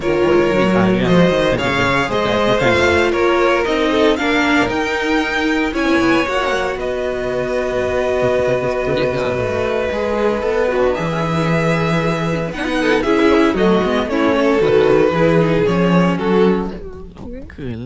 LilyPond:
<<
  \new Staff \with { instrumentName = "violin" } { \time 4/4 \tempo 4 = 115 cis''2 dis''4 f''4 | dis''4 f''4 cis''4 dis''4 | f''4 g''2 gis''4 | fis''4 dis''2.~ |
dis''1~ | dis''4 e''2. | fis''4 e''4 dis''4 cis''4 | b'2 cis''4 a'4 | }
  \new Staff \with { instrumentName = "violin" } { \time 4/4 ais'2 c''4 cis''4 | c''2 ais'4. a'8 | ais'2. cis''4~ | cis''4 b'2.~ |
b'1~ | b'1~ | b'8 a'8 gis'4 fis'4 e'8 a'8~ | a'4 gis'2 fis'4 | }
  \new Staff \with { instrumentName = "viola" } { \time 4/4 f'4 fis'2 gis'4~ | gis'4 f'2 dis'4 | d'4 dis'2 e'4 | fis'1~ |
fis'2. gis'4 | a'8 fis'8 gis'2. | dis'4 e'4 a8 b8 cis'4 | fis'4 e'8 dis'8 cis'2 | }
  \new Staff \with { instrumentName = "cello" } { \time 4/4 ais8 gis8 fis4 f8 dis8 cis4 | gis4 a4 ais4 c'4 | ais4 dis'2 cis'8 b8 | ais4 b2.~ |
b2 a4 gis4 | b4 e2. | b4 cis'4 fis8 gis8 a4 | dis4 e4 f4 fis4 | }
>>